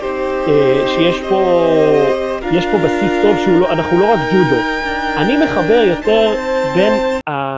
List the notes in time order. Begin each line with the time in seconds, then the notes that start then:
0.00 C4 D#4 G4 C5
1.21 G4 C5 D#5
2.41 D4 F4 A#4 F5
3.62 D#4 G5
4.83 D4
6.01 C4 C5 A5